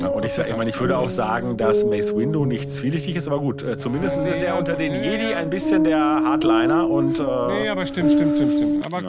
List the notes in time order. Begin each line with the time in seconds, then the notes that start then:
0.00 C#4
0.82 F#3
1.59 G#3
2.39 C#3
4.01 C#4
5.60 D#4
6.41 E4
7.17 C#4
8.00 D4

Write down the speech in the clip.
Ja, und ich, sag, ich meine, ich würde auch sagen, dass Mace Windu nicht zwielichtig ist, aber gut, äh, zumindest ah, nee, ist er unter den Jedi ein bisschen der Hardliner und. Äh, nee, aber stimmt, stimmt, stimmt, stimmt. Aber ja.